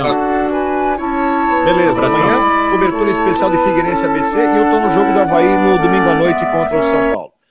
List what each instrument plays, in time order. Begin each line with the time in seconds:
0.00 bassoon D4, clarinet F#4, oboe A4, flute F#5
0.51 oboe B4, flute G#5
0.97 bassoon C#4, clarinet E4, oboe C#5, flute A5
1.48 bassoon B3
1.94 bassoon A3, oboe D5, flute B5
2.40 bassoon G#3
2.89 bassoon A3, oboe C#5, flute A5
3.35 bassoon B3, oboe B4
3.85 bassoon C#4, oboe A4
4.30 bassoon D4, clarinet D4, flute F#5
4.79 bassoon C#4, clarinet E4
5.27 bassoon B3, clarinet D4, oboe D5
5.76 bassoon A3, clarinet C#4
6.21 bassoon G#3, clarinet B3, flute E5
6.69 bassoon A#3, clarinet C#4, oboe C#5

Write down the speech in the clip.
Abração. Beleza, Abração. amanhã, cobertura especial de Figueirense ABC e eu tô no jogo do Havaí no domingo à noite contra o São Paulo.